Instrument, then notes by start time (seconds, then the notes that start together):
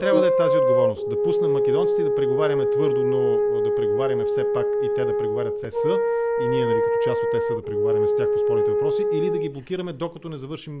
horn
0.00 C5
0.97 G#4
5.72 A#4
7.63 G#4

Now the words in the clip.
трябва да е тази отговорност? Да пуснем македонците и да преговаряме твърдо, но да преговаряме все пак и те да преговарят с ЕС и ние нали, като част от ЕС да преговаряме с тях по спорните въпроси или да ги блокираме докато не завършим,